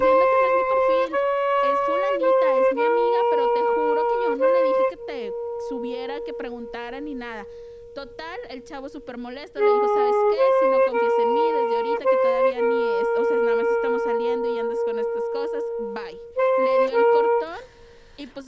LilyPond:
\new Staff \with { instrumentName = "saxophone" } { \time 4/4 \tempo 4 = 110 c''2 cis''2 | c''4 ais'2. | c''4 ais'2.~ | ais'1~ |
ais'4. gis'4. c''4 | ais'2 c''4 ais'4~ | ais'1~ | ais'2 c''4 ais'4 | }